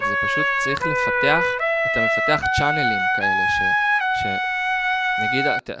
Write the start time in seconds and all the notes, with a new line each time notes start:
0.00 C#5
0.80 B4
1.59 E5
2.41 F#5
3.20 G#5
4.00 F#5